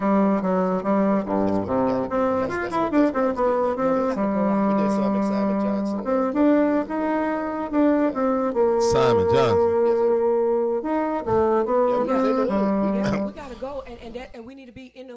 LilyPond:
\new Staff \with { instrumentName = "bassoon" } { \time 4/4 \tempo 4 = 144 g4 fis4 g4 g,4 | c4 c'4 f'8 e'8 d'8 c'8 | b4 c'4 g2~ | g2~ g8 c'8. d'8.~ |
d'8 dis'2 d'4 c'8~ | c'8 ais2.~ ais8~ | ais2 dis'4 a4 | b4 c'4 g2 | }